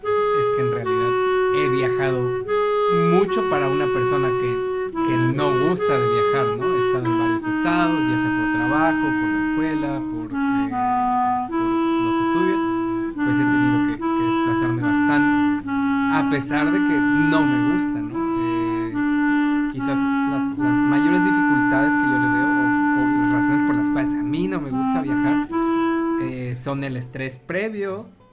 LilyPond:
\new Staff \with { instrumentName = "clarinet" } { \time 4/4 \tempo 4 = 73 gis'4 fis'2 gis'4 | fis'2 e'8 fis'8 gis'4 | fis'8 e'8 dis'2.~ | dis'8 cis'8 b4 e'2 |
d'4 e'4 d'4 cis'4 | d'2 e'4 d'4 | cis'4 d'2.~ | d'2 c'8 d'8 e'4 | }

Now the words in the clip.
es que en realidad he viajado mucho para una persona que, que no gusta de viajar, ¿no? Estado en varios estados, ya sea por trabajo, por la escuela, por, eh, por los estudios. pues he tenido que, que desplazarme bastante. A pesar de que no me gusta, ¿no? Eh, quizás las, las, mayores dificultades que yo le veo o, o, las razones por las cuales a mí no me gusta viajar eh, son el estrés previo,